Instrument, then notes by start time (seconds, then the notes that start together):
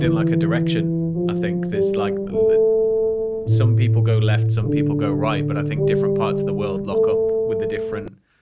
tuba
0.00 E3
1.14 F3
1.72 G3
2.32 A3
3.46 A2
4.65 D3
5.76 G3
6.90 A3